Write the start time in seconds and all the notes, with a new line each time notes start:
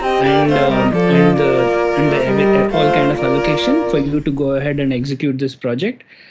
0.00 C4 G4 D#5 G5
0.25 A#3 D5
0.45 A3 C4 C5 F5
0.68 G3 A#4 D#5
0.91 F3 F4 A4 D5
1.11 D#5
1.32 A#3 A#4 D5
2.04 A3
2.25 G3 G4 D#5
2.69 A3 F4 C5 F5
3.15 A#3 A#4 D5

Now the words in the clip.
and um, and the and the every, all kind of allocation for you to go ahead and execute this project